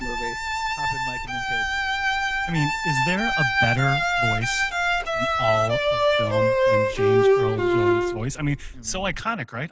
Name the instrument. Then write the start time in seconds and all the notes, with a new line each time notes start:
violin
0.00 A5
1.27 G5
2.53 A5
3.18 G5
3.77 F5
4.41 G5
4.71 F5
5.06 E5
5.69 D5
6.30 C5
6.96 G4
7.57 F4